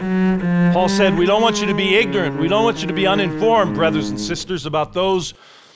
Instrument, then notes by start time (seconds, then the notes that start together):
cello
0.00 F#3
0.41 F3
0.77 G3
1.18 G#3
1.97 C#3
2.75 D#3
3.54 G#2